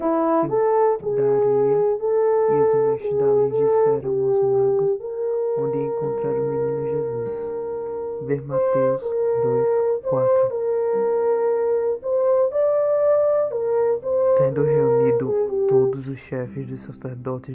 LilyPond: \new Staff \with { instrumentName = "horn" } { \time 4/4 \tempo 4 = 120 e'4 a'4 gis'2 | a'2 gis'4 a'4 | g'2 ais'2~ | ais'1~ |
ais'4 c''4 ais'2 | c''4 ais'2. | c''4 d''2 ais'4 | c''4 ais'4. gis'8 g'4 | }